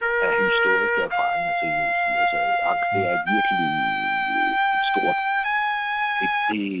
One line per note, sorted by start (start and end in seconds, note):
0.00 1.10 A#4
1.10 3.25 F5
3.25 5.43 G5
5.43 6.53 G#5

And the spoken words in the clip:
af historiske erfaringer. Altså, altså angst, det er virkelig et stort... Det, det,